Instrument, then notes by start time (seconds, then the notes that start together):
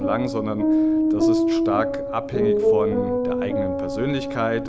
tuba
0.00 C#4
0.59 D#4
1.19 E4
1.74 C#4
2.33 G#3
2.61 A3
2.91 B3
3.49 C#4